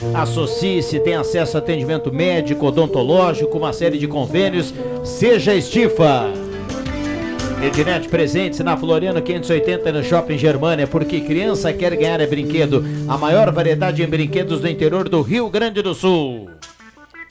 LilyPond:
\new Staff \with { instrumentName = "tuba" } { \time 4/4 \tempo 4 = 126 ais,4 ais4 a4 ais4~ | ais8 c'8 d'4 g4 a4 | d4 d'8 c'8 b4 c'8 b8 | a4 g4 c'8 d'8 e'8 c'8 |
f'8 e'8 d'4 c'4 b4 | a4 b4 cis'4 d'4 | g4 a4 d2~ | d2 g2 | }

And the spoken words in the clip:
Associe-se, tem acesso a atendimento médico, odontológico, uma série de convênios. Seja Estifa. Ednet presentes na Floriano 580 no Shopping Germania, porque criança quer ganhar é brinquedo. A maior variedade em brinquedos do interior do Rio Grande do Sul.